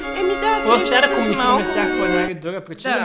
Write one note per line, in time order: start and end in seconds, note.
0.00 1.53 C#4
0.00 1.53 G#4
0.00 1.92 C#5
0.00 1.52 F5
1.53 2.28 D#4
1.53 2.28 F#4
1.53 2.28 F#5
1.93 2.28 C5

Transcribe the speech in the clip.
Еми да, просто трябва да комуникираме малко... с тях по една или друга причина, да.